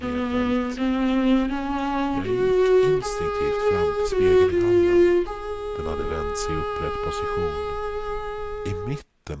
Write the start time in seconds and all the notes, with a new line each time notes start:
0.01 B3
0.77 C4
1.49 C#4
2.25 F#4
3.01 G#4
4.11 F#4
4.50 F4
5.26 G#4